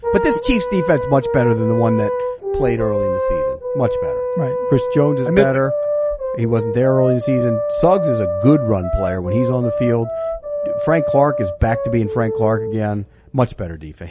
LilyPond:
\new Staff \with { instrumentName = "horn" } { \time 4/4 \tempo 4 = 150 ais'4 b'2 ais'4 | b'2 g'4 c''4~ | c''4 b'2.~ | b'2 d''4. c''8 |
ais'4 dis''4 d''2~ | d''2 e''4 c''4 | d''4 e''4 d''2~ | d''4 cis''4 a'2 | }